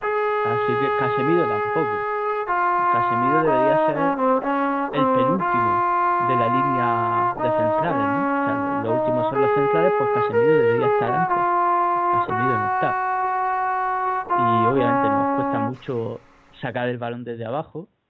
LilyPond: \new Staff \with { instrumentName = "trombone" } { \time 4/4 \tempo 4 = 122 gis'1~ | gis'4 f'2 dis'4 | cis'8 c'8 cis'4 c'4 f'4~ | f'2. dis'4 |
cis'2 dis'4 gis'4~ | gis'4 ais'4 gis'8 fis'8 f'4~ | f'4 fis'2.~ | fis'4 f'4 cis'2 | }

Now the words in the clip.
Así que Casemiro tampoco. Casemiro debería ser el penúltimo de la línea de centrales, ¿no? O sea, los últimos son los centrales, pues Casemiro debería estar antes. Casemiro no está. Y obviamente nos cuesta mucho sacar el balón desde abajo,